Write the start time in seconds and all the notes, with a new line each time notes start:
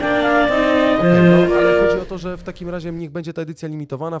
0.00 A#3 D4 D5 G5
0.22 F5
0.48 C4 D#4 D#5
1.00 F3 F4 C5
1.45 A#3 A#4 D5